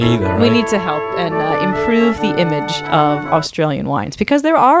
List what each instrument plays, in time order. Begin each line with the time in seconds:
0.00 tuba A2, trombone C#4, horn E4, trumpet A4
0.20 trombone D4, trumpet B4
0.40 tuba A3, trombone E4, horn A4, trumpet C#5
1.10 tuba G3
1.28 tuba F#3, trombone A3, trumpet D5
1.50 tuba D3, trombone D4
1.72 tuba A3, trumpet E5
1.98 trombone C#4
2.16 tuba D3, trombone D4, trumpet F#5
2.84 trombone E4
3.02 tuba D4
3.08 trombone F#4
3.24 tuba C#4, trombone E4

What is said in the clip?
either, right? We need to help and uh, improve the image of Australian wines because there are